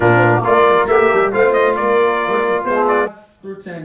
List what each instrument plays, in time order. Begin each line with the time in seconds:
0.00 tuba A#2, trombone D4, horn F4, trumpet A#4
0.44 tuba A#3, trombone F4, horn A#4, trumpet D5
0.87 tuba A3, trombone G4, trumpet E5
1.13 tuba G3
1.32 tuba A3, trombone F4, horn C5, trumpet F5
1.52 trumpet D#5
1.76 tuba A#3, horn A#4, trumpet D5
2.64 tuba B3, horn G#4, trumpet C5
2.87 trumpet D5